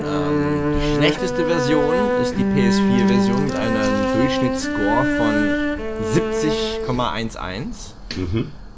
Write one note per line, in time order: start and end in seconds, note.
0.00 1.15 D3
1.16 2.32 B3
2.34 3.48 G3
3.48 4.62 C4
4.62 5.77 D4
5.77 6.93 A3